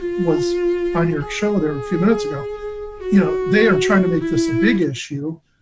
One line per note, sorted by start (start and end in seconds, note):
0.00 1.20 F4
1.21 3.00 G#4
3.00 4.20 F#4
4.20 4.80 E4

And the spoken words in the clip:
was on your show there a few minutes ago. You know, they are trying to make this a big issue